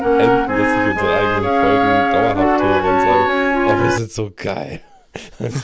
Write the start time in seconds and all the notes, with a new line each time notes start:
0.00 A#3 C#4 A#4 F#5
0.46 C4 D#4 G#4 G#5
0.94 G#3 G#4 C5
1.42 C#4 C#5 F5
2.33 D4 F#4 A4 F#5
2.58 B4 G#5
2.82 C#4 C#5 A5
3.06 B3
3.26 C#4 G#5
3.51 F4
3.77 B4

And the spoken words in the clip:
enden, dass ich unsere eigenen Folgen dauerhaft höre und sage, oh, wir sind so geil.